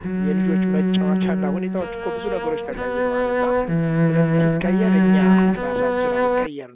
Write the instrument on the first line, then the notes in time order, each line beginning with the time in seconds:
cello
0.03 F#3
1.80 A#3
2.77 B3
3.68 E3
4.62 F#3
5.56 B3